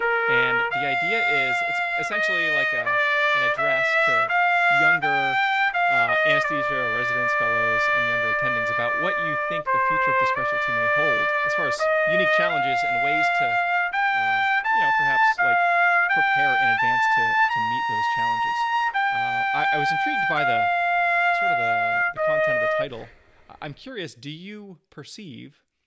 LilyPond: \new Staff \with { instrumentName = "trumpet" } { \time 4/4 \tempo 4 = 84 ais'4 f''2 dis''4 | d''4 e''4 f''4 g''4 | f''8 dis''8 d''2.~ | d''4. c''4 d''4.~ |
d''8 dis''4 f''2 g''8~ | g''8 a''4 f''4 g''4 a''8~ | a''8 ais''2 g''4.~ | g''8 f''2~ f''8 dis''4 | }